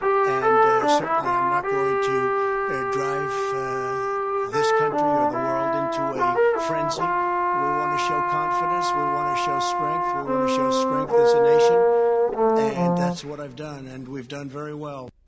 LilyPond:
\new Staff \with { instrumentName = "trombone" } { \time 4/4 \tempo 4 = 146 g'4 a'4 d'8 e'8 f'4 | g'1~ | g'2. a'4 | d'4 e'2 f'8 ais'8 |
e'4 f'2.~ | f'1~ | f'4 c'2 ais4~ | ais2 a4 f4 | }